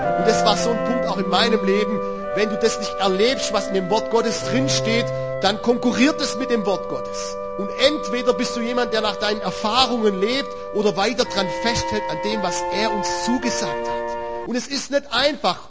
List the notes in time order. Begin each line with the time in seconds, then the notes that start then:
0.00 F3 B3 D5 F5
0.56 C4 C5 E5
1.11 G3 G4 B4 D5
2.22 B3 D5
3.30 C4 E5
3.87 C5
4.13 B4
4.39 C3 C5
5.49 G3 B4 D5
11.22 E4 C5 A#5
12.30 F4 A5
13.40 A#3 D5 A#5